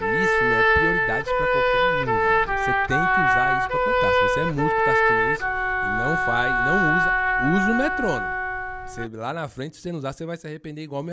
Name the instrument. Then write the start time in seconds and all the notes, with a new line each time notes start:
oboe
0.00 A4
1.26 B4
2.06 A4
2.46 G4
2.89 F#4
3.69 B4
4.57 A4
5.39 F#4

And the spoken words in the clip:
E isso é prioridade para qualquer músico. É. Você tem que usar isso para tocar. Se você é músico, tá assistindo isso e não faz, não usa, usa o metrônomo. Você lá na frente, se você não usar, você vai se arrepender igual eu me